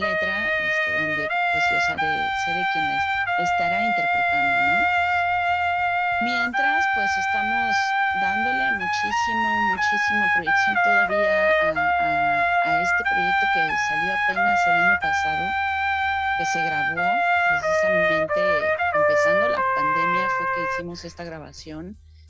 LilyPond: \new Staff \with { instrumentName = "trumpet" } { \time 4/4 \tempo 4 = 92 dis''2 f''4 g''4~ | g''4 f''2.~ | f''2 g''2~ | g''4. gis''8 ais''4 gis''4 |
g''8 f''8 dis''4 f''2 | g''4 gis''4 f''4 g''4~ | g''2 f''4 dis''4 | d''8 dis''16 f''16 d''4 c''2 | }